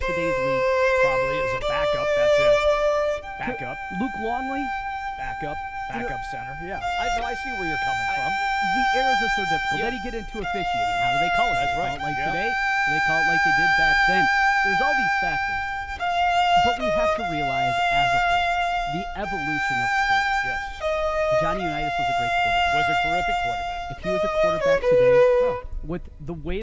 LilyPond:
\new Staff \with { instrumentName = "violin" } { \time 4/4 \tempo 4 = 75 c''2 d''2 | g''1~ | g''8 f''8 g''2.~ | g''4 f''2 g''4~ |
g''1 | f''4 dis''8 f''2~ f''8 | g''2 dis''4 f''4~ | f''2 dis''8. cis''16 b'4 | }